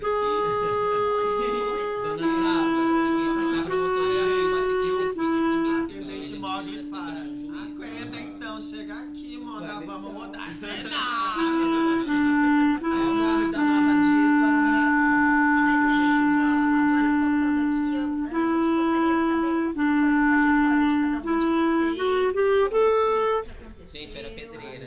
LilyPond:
\new Staff \with { instrumentName = "clarinet" } { \time 4/4 \tempo 4 = 82 gis'2. e'4~ | e'4 fis'2 e'4 | d'1~ | d'2.~ d'8 e'8~ |
e'8 d'4 e'4 d'4.~ | d'1~ | d'4 e'2 d'4~ | d'4 e'4 fis'8 g'8 a'4 | }